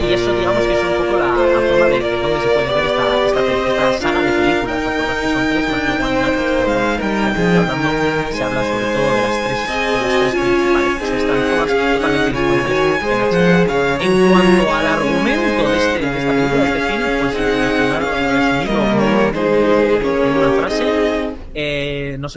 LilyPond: <<
  \new Staff \with { instrumentName = "violin" } { \time 4/4 \tempo 4 = 90 d''2 c''4 d''4~ | d''4 dis''4 f''4 g''4~ | g''2 f''8 g''4.~ | g''8 gis''2.~ gis''8~ |
gis''4 fis''8 f''8 fis''8 gis''4. | fis''8 f''8 ais''4 gis''4. fis''8 | f''2 fis''4 f''4 | dis''8 cis''8 c''4 cis''4 dis''4 | }
  \new Staff \with { instrumentName = "violin" } { \time 4/4 ais'2 c''4 ais'4 | d''4 c''4 ais'2~ | ais'4 c''4. ais'8 gis'8 ais'8~ | ais'8 c''2 dis''4 cis''8~ |
cis''8 gis'2 cis''4 c''8~ | c''8 cis''2~ cis''8 c''4 | gis'1 | ais'4 gis'4. g'8 gis'4 | }
  \new Staff \with { instrumentName = "viola" } { \time 4/4 f'1 | g'2 f'4 dis'4~ | dis'1~ | dis'2~ dis'8 gis'8 fis'8 f'8~ |
f'8 dis'4 cis'8 dis'8 f'8 fis'8 gis'8~ | gis'4 fis'8 f'8 dis'8 cis'8 dis'4 | cis'2 dis'4 cis'4 | ais4 dis'4 cis'4 dis'4 | }
  \new Staff \with { instrumentName = "cello" } { \time 4/4 ais,4 ais4 a4 ais4 | b4 c'4 d'4 dis'4~ | dis'8 d'8 c'8 ais8 gis8 g8 f8 dis8~ | dis8 gis2 c'4 cis'8~ |
cis'8 c'4 cis'4 cis8 dis8 gis8 | f8 cis8 fis4 gis2 | cis4 cis'4 c'4 cis'4 | g4 gis4 ais4 c'4 | }
>>